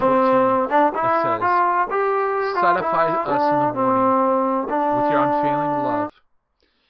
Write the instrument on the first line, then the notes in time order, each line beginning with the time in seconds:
trombone
0.00 C4
0.69 D4
0.94 E4
1.40 F4
1.90 G4
2.55 F4
2.81 E4
3.29 D4
3.74 C4
4.69 D4